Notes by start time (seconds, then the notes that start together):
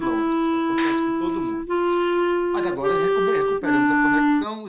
0.00 E4
1.66 F4
2.81 G4
3.61 D4